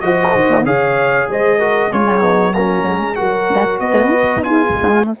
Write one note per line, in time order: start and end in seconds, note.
0.00 0.33 F3
0.00 0.64 F#4
0.00 0.65 C5
0.00 0.63 D#5
0.35 0.64 D#3
0.64 1.27 C#3
0.64 1.59 G#4
0.64 1.28 C#5
0.64 1.29 F5
1.28 1.91 G#3
1.28 1.58 C5
1.28 1.92 D#5
1.58 1.91 F#4
1.58 1.90 A#4
1.90 2.21 C#4
1.90 2.21 F4
1.90 2.53 G#4
1.90 2.53 C#5
2.21 2.52 B3
2.21 2.52 D#4
2.53 2.85 A#3
2.53 3.16 C#4
2.53 2.85 F#4
2.53 3.15 A#5
2.86 3.17 G#3
2.86 3.17 G#4
3.15 3.79 F#3
3.15 4.42 F#4
3.15 3.80 A#4
3.15 3.78 F#5
3.79 4.74 B3
3.79 4.43 B4
3.79 4.42 D#5
4.43 5.04 F4
4.43 5.04 G#4
4.43 5.04 G#5
4.74 5.04 G#3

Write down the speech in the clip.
do pavão e na onda da transformação, nos